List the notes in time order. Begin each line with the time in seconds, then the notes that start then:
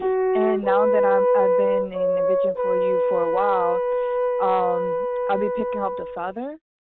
0.00 F#4
0.63 B4
1.92 C#5
2.55 B4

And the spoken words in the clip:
And now that I'm I've been in the Vision for You for a while, um I'll be picking up the feather